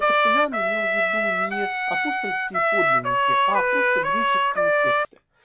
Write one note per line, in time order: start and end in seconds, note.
0.00 0.50 D5
0.52 1.50 E5
1.50 2.51 F#5
2.53 3.03 E5
3.04 3.54 C#5
3.54 4.03 B4
4.03 4.54 C#5
4.55 5.05 D5